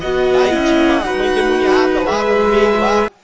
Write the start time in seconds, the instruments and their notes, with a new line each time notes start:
0.00 cello B3, viola F#4, violin D#5 F#5
0.49 cello C#4, viola E4
1.01 cello D#4, viola F#4, violin B4
2.04 viola G#4, violin E5
2.10 cello G#3